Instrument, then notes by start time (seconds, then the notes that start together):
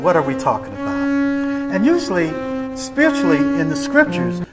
double bass
0.00 C4
0.73 C#4
2.26 C4
2.96 C#4
4.06 F3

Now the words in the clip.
what are we talking about? And usually, spiritually in the scriptures,